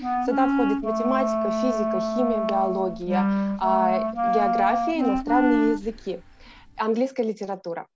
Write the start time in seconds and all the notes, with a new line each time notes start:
0.00 B3
0.26 C#4
0.81 A3
3.04 G3
3.60 A3
4.13 A#3
4.94 C4
5.24 D4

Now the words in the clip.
Сюда входит математика, физика, химия, биология, а, география, иностранные языки английская литература.